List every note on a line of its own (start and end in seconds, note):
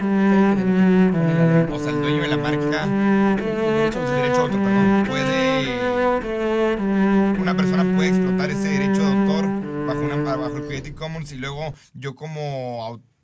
0.00 0.56 G3
0.56 1.12 F#3
1.12 1.68 E3
1.68 2.80 D3
2.80 3.37 G3
3.39 3.93 A3
3.93 4.48 B3
4.48 5.05 G3
5.07 5.63 C4
5.64 6.21 B3
6.22 6.78 A3
6.78 7.34 G3
7.36 8.49 F#3
8.49 9.61 G3
9.61 10.74 D3